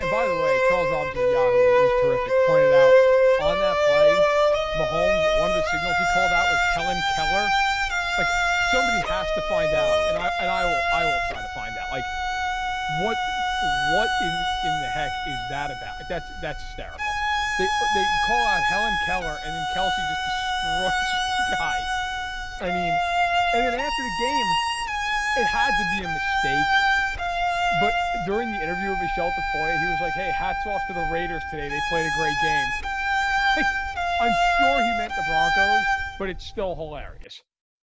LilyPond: \new Staff \with { instrumentName = "violin" } { \time 4/4 \tempo 4 = 53 c''4 b'4 c''4 d''4 | dis''4 f''4 g''4 f''4 | dis''4 f''4 fis''2~ | fis''2. gis''4~ |
gis''4 fis''2. | f''4 ais''4 gis''4 g''4 | f''4 g''2. | gis''4 g''4 f''4 g''4 | }